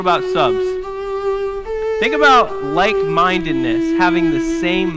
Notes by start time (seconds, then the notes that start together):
0.00 F#4
0.82 G4
1.65 A4
2.48 G4
3.30 E4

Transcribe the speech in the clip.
about subs? Think about like mindedness, having the same